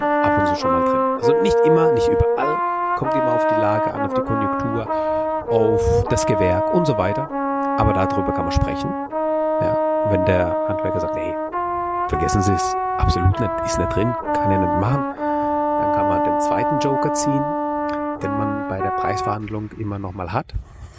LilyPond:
\new Staff \with { instrumentName = "trombone" } { \time 4/4 \tempo 4 = 99 d'4 c'4 ais2 | f'4 dis'4. cis'16 c'16 cis'4 | dis'4 ais4 dis'2 | cis'2. dis'4~ |
dis'2. f'4 | fis'2 e'4. d'8~ | d'8 cis'8 d'2.~ | d'2 cis'4 fis'4 | }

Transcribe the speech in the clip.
ab und zu schon mal drin. Also nicht immer, nicht überall, kommt immer auf die Lage an, auf die Konjunktur, auf das Gewerk und so weiter. Aber darüber kann man sprechen. Ja. Und wenn der Handwerker sagt, nee, vergessen Sie es, absolut nicht, ist nicht drin, kann er nicht machen, dann kann man den zweiten Joker ziehen den man bei der Preisverhandlung immer nochmal hat.